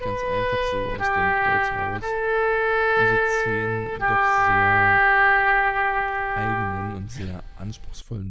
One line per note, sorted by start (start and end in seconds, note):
0.00 0.99 B4
0.99 1.99 G4
2.02 4.00 A4
4.00 7.00 G4